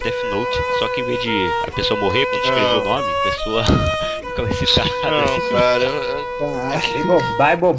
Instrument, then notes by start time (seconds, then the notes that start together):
violin
0.00 B4
1.25 A#4
1.72 B4
2.96 C#5
3.37 D#5
4.22 B4
6.75 A#4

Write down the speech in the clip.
de Death Note, só que em vez de a pessoa morrer quando escreveu o nome, a pessoa ficava excitada. Não, cara, eu- Caraca. Bible,